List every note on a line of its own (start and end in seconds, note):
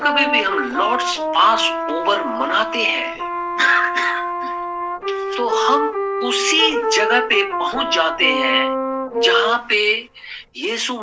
0.00 0.45 D4
0.47 0.70 G4
0.74 1.16 F4
1.16 1.38 D#4
1.38 3.19 E4
3.19 5.00 F4
5.02 5.47 G4
5.47 5.92 A4
5.92 6.58 G4
6.58 6.69 A4
6.72 6.82 A#4
6.82 7.28 A4
7.31 7.51 G4
7.51 7.73 F4
7.75 8.20 E4
8.20 9.11 C4
9.11 9.56 A#3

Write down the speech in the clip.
कभी भी हम लॉर्ड्स पास ओवर मनाते हैं तो हम उसी जगह पे पहुँच जाते हैं जहाँ पे यीशु